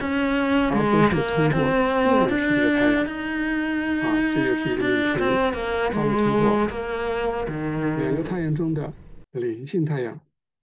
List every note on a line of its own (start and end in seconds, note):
0.00 0.72 C#4
0.72 1.11 G#3
1.12 1.50 A#3
1.52 2.29 C4
2.29 3.06 D4
3.06 4.79 D#4
4.80 5.18 D4
5.19 5.53 C4
5.53 5.91 A#3
5.92 6.69 G#3
6.70 7.47 A#3
7.47 8.24 D#3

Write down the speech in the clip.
而不是通过自然世界的太阳，啊，这就是一个命题。它是通过两个太阳中的灵性太阳，